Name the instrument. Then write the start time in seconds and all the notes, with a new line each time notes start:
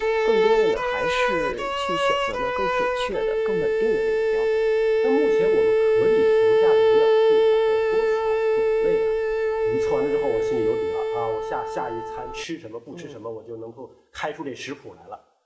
violin
0.00 A4
0.75 B4
1.58 C#5
2.33 B4
3.13 A4